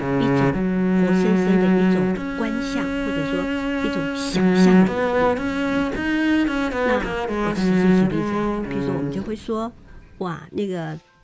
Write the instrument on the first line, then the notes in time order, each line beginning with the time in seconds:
cello
0.00 C#3
0.53 F#3
2.16 C#4
4.33 F#3
4.87 B3
5.37 C#4
5.95 D#4
6.47 C#4
6.72 B3
7.03 A#3
7.28 G#3
7.56 F#3
8.11 G#3
8.65 C#3